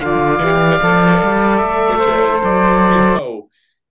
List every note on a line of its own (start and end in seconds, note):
0.00 0.39 D3
0.00 0.41 F4
0.00 1.98 D5
0.00 1.57 F5
0.39 0.79 E3
0.39 0.80 G4
0.80 1.22 F3
0.80 3.19 A4
1.22 1.61 G3
1.57 2.41 A3
1.57 2.37 E5
1.98 3.18 C5
2.43 3.19 F#3
2.43 3.19 D5